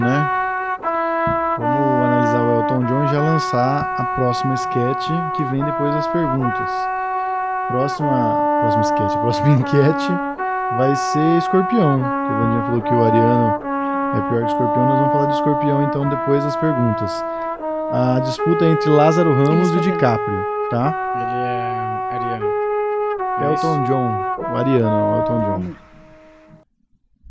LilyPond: \new Staff \with { instrumentName = "trombone" } { \time 4/4 \tempo 4 = 75 fis'4 e'4 d'4. e'8 | fis'2. e'4 | fis'2 d'2 | cis'4 fis'2 cis'4 |
d'4 cis'4 d'2 | e'2 dis'4 gis'4~ | gis'2 fis'2 | gis'4 fis'4. e'8 dis'4 | }